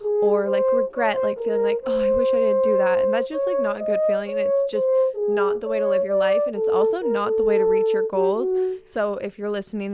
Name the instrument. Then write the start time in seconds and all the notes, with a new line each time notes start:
horn
0.00 G#4
0.44 C5
0.93 C#5
1.12 C5
1.36 A#4
1.83 C5
3.30 C#5
3.78 D#5
4.25 C#5
4.72 C5
5.13 G#4
5.63 C#5
6.07 D5
6.54 A4
7.01 A#4
7.22 A4
8.13 G4
8.35 F#4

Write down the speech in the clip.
or like regret, like feeling like, oh, I wish I didn't do that. And that's just like not a good feeling. And it's just not the way to live your life. And it's also not the way to reach your goals. So if you're listening